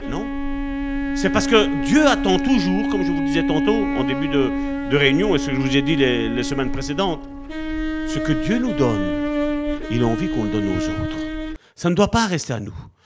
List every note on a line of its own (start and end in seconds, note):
0.00 7.49 C#4
7.49 8.64 D#4
8.65 9.80 D4
9.82 11.55 D#4